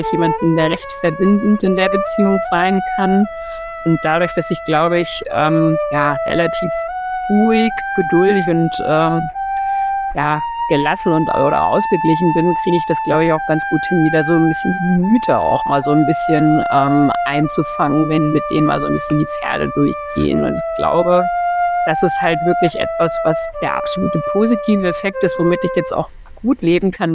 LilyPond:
\new Staff \with { instrumentName = "flute" } { \time 4/4 \tempo 4 = 74 a'8 b'8 cis''4 d''8 e''8 fis''4 | e''2~ e''8 d''4 e''8~ | e''8 fis''4 g''4 fis''4 g''8~ | g''8 ais''4 a''2~ a''8~ |
a''8 g''2 a''4 f''8~ | f''4. d''2~ d''8~ | d''4 e''4 f''4 g''8 f''8 | e''4 d''2 c''4 | }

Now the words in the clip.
ich, jemand bin, der recht verbindend in der Beziehung sein kann. Und dadurch, dass ich, glaube ich, ähm, ja, relativ ruhig, geduldig und ähm, ja, gelassen und oder ausgeglichen bin, kriege ich das, glaube ich, auch ganz gut hin, wieder so ein bisschen die Mythe auch mal so ein bisschen ähm, einzufangen, wenn mit denen mal so ein bisschen die Pferde durchgehen. Und ich glaube, das ist halt wirklich etwas, was der absolute positive Effekt ist, womit ich jetzt auch gut leben kann,